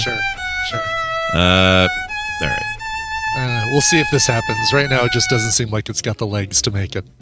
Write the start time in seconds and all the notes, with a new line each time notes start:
0.00 G5
0.37 F#5
0.70 E5
1.40 F#5
2.08 G#5
2.79 A5
3.47 G#5
4.13 A5
4.84 F#5